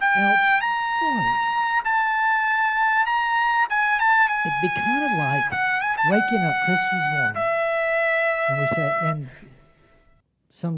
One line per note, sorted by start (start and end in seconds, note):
0.00 0.60 G5
0.60 1.83 A#5
1.84 3.06 A5
3.06 3.67 A#5
3.69 3.99 G#5
3.99 4.28 A5
4.28 5.50 G#5
5.51 5.81 F#5
5.81 5.96 G#5
5.97 6.12 A5
6.12 7.34 F#5
7.34 9.18 E5